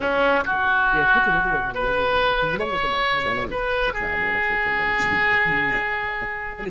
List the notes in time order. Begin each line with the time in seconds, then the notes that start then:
0.00 C#4
0.44 F#4
1.74 B4
2.59 C#5
3.50 B4
3.93 G#4